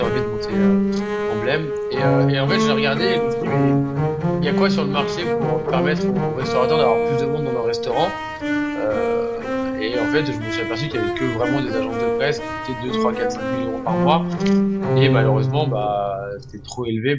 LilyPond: \new Staff \with { instrumentName = "double bass" } { \time 4/4 \tempo 4 = 121 gis4 g4 gis2 | cis4 a4 ais4 cis4 | dis8 f8 g4 gis8 ais8 dis8 f8 | g8 dis8 ais2. |
dis'4 d'4 ais4 c'4 | d'4 e'4 f'8 e'8 d'8 c'8 | ais4 dis'4 a8 b8 c'4 | f4 g4 c2 | }